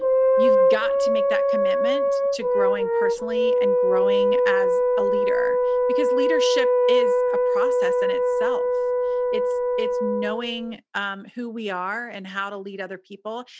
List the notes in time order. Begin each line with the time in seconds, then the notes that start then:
0.00 C5
0.79 C#5
2.40 B4
2.77 A#4
3.18 B4